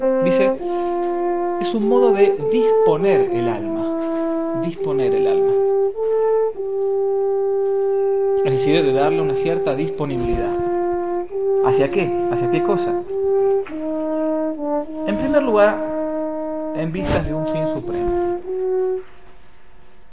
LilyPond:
\new Staff \with { instrumentName = "horn" } { \time 4/4 \tempo 4 = 101 c'4 f'2 g'4 | a'4 g'8 f'8 e'2 | g'2 a'4 g'4~ | g'1~ |
g'4 f'2 g'4 | f'2 g'4 dis'4~ | dis'8 d'8 dis'2.~ | dis'8 d'8 dis'4 f'4 fis'4 | }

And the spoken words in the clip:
Dice, es un modo de disponer el alma, disponer el alma. Es decir, de darle una cierta disponibilidad. ¿Hacia qué? ¿Hacia qué cosa? En primer lugar, en vistas de un fin supremo.